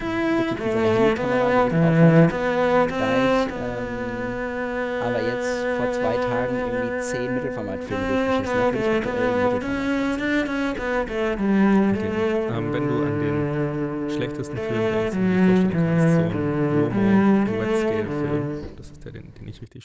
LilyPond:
\new Staff \with { instrumentName = "cello" } { \time 4/4 \tempo 4 = 103 e'4 a4 b4 e4 | b4 c'4 b2~ | b1~ | b4. c'4 b8 a8 b8~ |
b8 cis'4 d'8 cis'8 b8 a8 g8~ | g8 a4 d2~ d8~ | d4 a4 fis4 e4 | d4 g4 a4 d4 | }